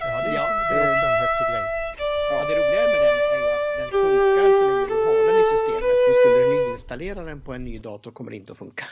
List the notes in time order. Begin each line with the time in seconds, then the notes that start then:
0.00 E5
1.98 D5
3.91 G4
4.88 A4
5.81 B4